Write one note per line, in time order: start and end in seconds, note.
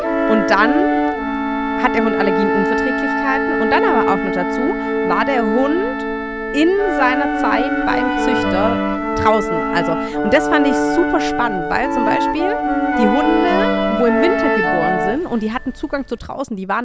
0.00 0.56 C#4
0.00 0.56 E4
0.00 7.86 A4
0.00 0.57 E5
0.56 1.12 D4
0.56 1.13 D4
0.56 1.15 F#5
1.13 6.75 A3
1.13 6.73 C#4
1.13 6.76 E5
6.75 7.31 D4
6.75 9.54 D4
6.75 8.42 F#5
7.31 7.87 C#4
7.86 8.16 B3
7.86 8.98 B4
8.16 8.42 A3
8.42 8.98 G3
8.42 10.10 E5
8.98 10.11 A3
8.98 12.91 A4
9.54 10.10 C#4
10.11 11.79 D3
10.11 11.79 D4
10.11 11.79 F#5
11.79 12.34 C#4
11.79 12.35 E4
11.79 12.36 A5
12.34 12.62 D4
12.34 14.03 D4
12.34 13.46 F#5
12.64 12.91 C#4
12.91 13.19 B3
12.91 14.03 B4
13.21 13.48 A3
13.46 14.04 G3
13.46 14.58 E5
14.03 14.60 A3
14.03 14.59 C#4
14.03 15.18 A4
14.60 15.16 D3
14.60 15.17 A3
14.60 15.16 F#5